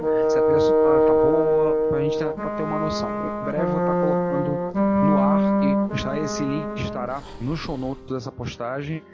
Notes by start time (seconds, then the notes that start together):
0.00 D#3
2.36 G#3
3.55 F3
4.73 G3
5.87 G#3